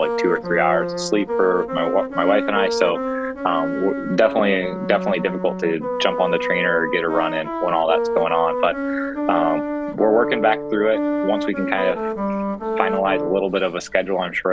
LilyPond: \new Staff \with { instrumentName = "bassoon" } { \time 4/4 \tempo 4 = 143 ais4 f2 ais4 | c'4 cis'4 ais4 c'4 | cis'2 cis4 fis4~ | fis4.~ fis16 b2~ b16~ |
b8. dis'4 e'4 ais4 b16~ | b8. cis'4 d'2 d16~ | d2 d'4. cis'8 | b8 a8 g4 a4 d4 | }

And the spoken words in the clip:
like two or three hours of sleep for my my wife and i so um, definitely definitely difficult to jump on the trainer or get a run in when all that's going on but um, we're working back through it. Once we can kind of finalize a little bit of a schedule i'm sure